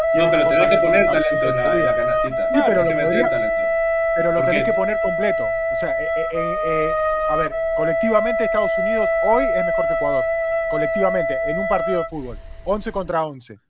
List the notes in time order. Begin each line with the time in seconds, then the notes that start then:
0.00 E5
1.13 D#5
2.30 E5
6.33 D#5
7.49 E5